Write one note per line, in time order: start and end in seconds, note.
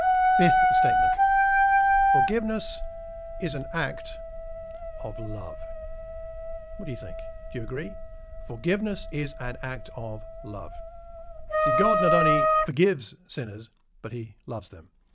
0.00 1.15 F#5
1.15 2.29 G5
2.29 11.50 E5
11.50 12.65 D#5